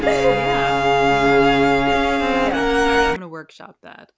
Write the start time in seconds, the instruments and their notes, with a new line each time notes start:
0.00 cello C#3, viola C#4, violin G#4 F5
1.91 cello C#4
2.20 cello C4
2.51 cello A#3, violin A#4 F#5